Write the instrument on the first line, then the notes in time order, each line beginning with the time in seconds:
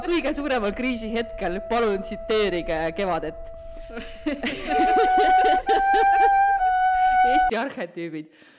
flute
0.00 E5
4.66 F#5
5.65 G5
6.58 F#5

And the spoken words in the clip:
kõige suuremal kriisihetkel palun tsiteerige Kevadet Eesti arhetüübid,